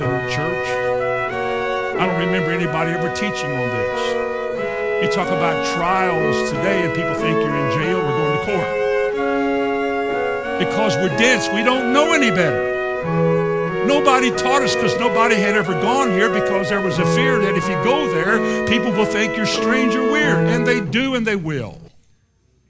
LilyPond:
<<
  \new Staff \with { instrumentName = "trumpet" } { \time 4/4 \tempo 4 = 92 dis''4. e''8 fis''4 e''4 | dis''2. e''4 | fis''4 dis''4 e''4 cis''4 | fis''2 f''2 |
fis''4 gis''4 fis''8 e''8 dis''4 | cis''2 dis''4 e''4 | fis''8 e''8 dis''4 cis''2 | dis''4 e''4 cis''4 b'4 | }
  \new Staff \with { instrumentName = "violin" } { \time 4/4 b'2 cis''4 ais'4 | b'1 | cis''4 b'2 a'8 b'8 | cis''4 c''4 cis''2~ |
cis''2.~ cis''8 b'8~ | b'4 ais'4 b'2 | cis''4. b'4. ais'4 | b'2 a'4. gis'8 | }
  \new Staff \with { instrumentName = "horn" } { \time 4/4 fis'1~ | fis'2. gis'4 | cis'4 fis'4 e'2 | a'4 gis'2. |
cis'4 e'4 fis'2 | gis'4 fis'2 gis'4 | fis'4. gis'16 fis'16 gis'4 fis'4~ | fis'4 e'2. | }
  \new Staff \with { instrumentName = "double bass" } { \time 4/4 b,4 b4 ais4 fis4 | b2 ais4 gis4 | ais4 b8 a8 gis4 a8 gis8 | fis4 gis4 cis'4. b8 |
ais4 gis4 ais4 b4 | e4 fis4 b8 ais8 gis4 | ais4 b4 e4 fis4 | a4 gis4 a4 e4 | }
>>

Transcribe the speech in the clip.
in church. I don't remember anybody ever teaching on this. You talk about trials today and people think you're in jail or going to court. Because we're dense, we don't know any better. Nobody taught us because nobody had ever gone here because there was a fear that if you go there, people will think you're strange or weird. And they do and they will.